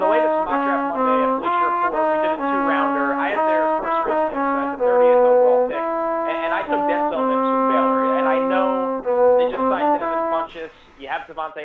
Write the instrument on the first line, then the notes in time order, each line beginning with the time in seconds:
trombone
0.00 D#4
0.49 C#4
0.93 C4
1.44 F4
1.92 D#4
2.38 C#4
3.35 D#4
3.82 E4
4.08 D#4
4.32 C#4
4.78 B3
5.71 E4
6.66 D4
7.14 C4
9.03 B3
9.56 C4
9.77 D4
10.00 E4